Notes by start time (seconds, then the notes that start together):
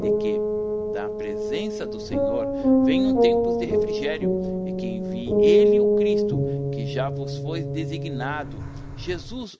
0.00 G#3
2.11 C#4
2.63 C4
3.15 A#3
3.69 G#3
4.20 F#3
5.29 G#3
6.31 C#3